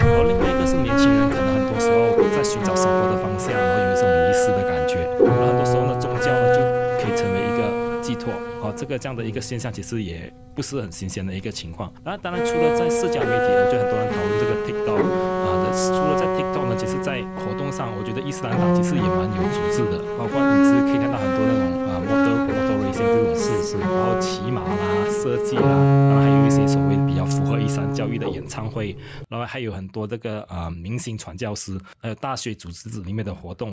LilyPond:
\new Staff \with { instrumentName = "double bass" } { \time 4/4 \tempo 4 = 68 ais8 c'8 cis'8 c'8 ais8 gis8 fis4 | b2 b,4 b4 | ais2 b2~ | b2 ais4 b4 |
gis4 fis2.~ | fis4 f8 fis8 gis4 cis'4 | c'4 cis'8 c'8 ais8 gis8 fis4 | gis4 cis2. | }